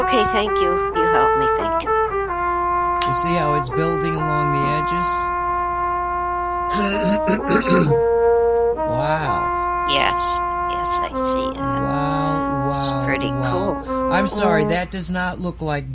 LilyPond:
\new Staff \with { instrumentName = "trombone" } { \time 4/4 \tempo 4 = 130 fis'4 g'4 a'4. e'8 | a'8 g'8 f'2. | g'4 f'2.~ | f'2. dis'4 |
cis'8 c'8 ais2 dis'4 | f'1 | c'4 cis'2.~ | cis'2 c'4 gis4 | }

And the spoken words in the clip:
okay. Thank you. You helped me. Thank you. You see how it's building along the edges? Wow. Yes. Yes, I see it. Wow, wow, pretty wow. cool. I'm sorry, that does not look like